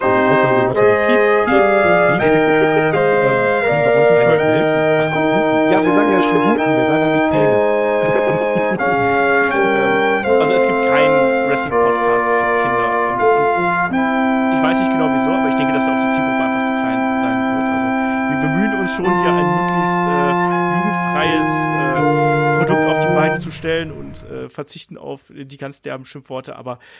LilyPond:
<<
  \new Staff \with { instrumentName = "trumpet" } { \time 4/4 \tempo 4 = 82 c''4 dis''4 f''4 g''4 | f''2 g''2 | gis''4 g''4 gis''2 | f''4 g''4 f''2 |
d''2 f''4 g''4~ | g''1~ | g''2 a''2 | gis''2 f''4 g''4 | }
  \new Staff \with { instrumentName = "horn" } { \time 4/4 g'4 c''4 d''4 dis''4~ | dis''4 d''4 dis''4 ais'4~ | ais'2 c''2 | gis'4 ais'4 c''2 |
ais'2 c''2~ | c''1~ | c''1~ | c''2 ais'2 | }
  \new Staff \with { instrumentName = "trombone" } { \time 4/4 dis'4 gis'2 ais'4 | c''4 ais'2 dis'4 | f'4 dis'2. | cis'2 c'2 |
f'2. e'4~ | e'1~ | e'2 f'2~ | f'2. dis'4 | }
  \new Staff \with { instrumentName = "tuba" } { \time 4/4 c'4 gis4 g8 f8 dis4 | gis4 ais4 dis4 dis'4 | d'4 dis'4 gis2 | cis'4 g4 a2 |
ais2 a8 f8 c'4~ | c'1~ | c'2 f2~ | f4 dis4 d4 dis8 f8 | }
>>